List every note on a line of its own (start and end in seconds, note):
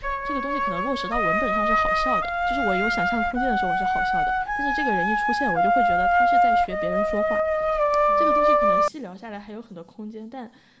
0.02 1.11 C#5
1.11 2.22 D#5
2.22 3.33 F5
3.33 4.44 F#5
4.45 5.55 G#5
5.55 6.66 F5
6.68 7.79 D#5
7.79 8.88 D5